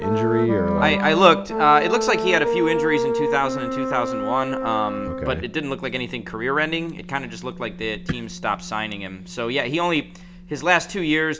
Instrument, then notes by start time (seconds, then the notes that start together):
bassoon
0.00 A3
0.46 G3
1.48 A3
2.42 A#3
3.41 C4
5.34 F3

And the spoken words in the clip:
injury or I, like? I looked. Uh, it looks like he had a few injuries in 2000 and 2001, um, Okay. but it didn't look like anything career-ending. It kind of just looked like the team stopped signing him. So yeah, he only his last two years,